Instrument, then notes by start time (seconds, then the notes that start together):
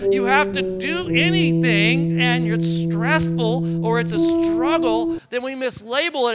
tuba
0.00 G3
0.52 F#3
1.06 E3
4.13 E4